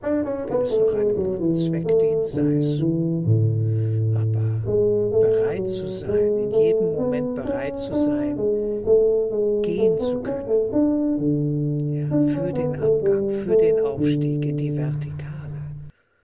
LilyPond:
\new Staff \with { instrumentName = "tuba" } { \time 4/4 \tempo 4 = 129 d'8 cis'8 b8 a8 gis8 fis8 e4 | a4 d4 e4 a,4~ | a,2 gis4 a4 | fis4 gis4 a4 b4 |
cis'4 d'4 gis4 a4 | gis4 a8 b8 cis'8 a8 d'4 | d2 d'8 cis'8 b8 a8 | g4 a4 d2 | }